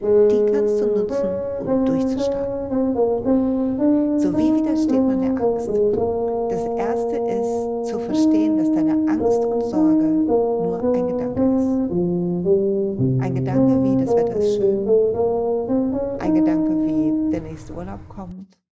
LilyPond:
\new Staff \with { instrumentName = "tuba" } { \time 4/4 \tempo 4 = 111 gis2 cis'4 c'4 | cis'4 c'8 ais8 c'4 d'4 | dis'4 c'4 ais8 gis8 ais4~ | ais2. dis'4~ |
dis'4 ais4 dis'4 ais4 | b4 c'4 f4 g4 | c4 c'4 ais8 gis8 g8 a8 | ais4 c'8 cis'8 dis'2 | }